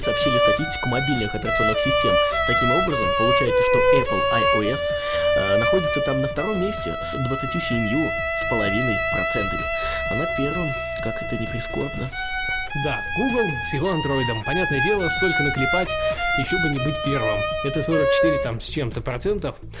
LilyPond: \new Staff \with { instrumentName = "violin" } { \time 4/4 \tempo 4 = 104 d''4 fis''4. e''8 d''4 | e''4 cis''4 b'4 cis''4 | d''2. e''4~ | e''1~ |
e''1~ | e''4 fis''4 gis''2 | ais''4 gis''4 fis''4 f''8 dis''8 | f''8 fis''8 dis''2 cis''4 | }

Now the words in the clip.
сообщили статистику мобильных операционных систем. Таким образом, получается, что Apple iOS э, находится там на втором месте с 27,5%. А на первом, как это не прискорбно. Да, Google с его андроидом. Понятное дело, столько наклепать, еще бы не быть первым. Это 44 там с чем-то процентов.